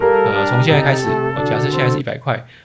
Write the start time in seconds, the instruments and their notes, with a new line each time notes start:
0.00 tuba G3, trombone A#3, horn A4, trumpet A#4
0.33 trombone D4, horn G4
0.67 tuba C3, trombone D#4, trumpet A4
1.02 trombone A3
1.34 tuba D3, trombone D4, horn F#4
1.71 trombone C4